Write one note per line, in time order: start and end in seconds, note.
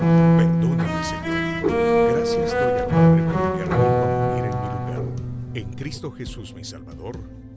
0.00 0.82 E3
0.85 1.23 D#4
1.23 1.64 E4
1.68 2.49 A#3
2.49 2.90 B3
2.90 3.31 E3
3.32 3.73 F#3
3.74 4.97 B2